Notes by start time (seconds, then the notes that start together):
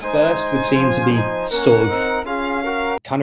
0.00 G#3 D#4 C5 G#5
0.74 F3 F4
1.15 D#4
1.49 A#3 C#4 A#4 F#5
1.87 C4 D#4
2.23 C#4 F4 G#4 F5
2.63 F#4 A#4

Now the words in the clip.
first, would seem to be sort of kind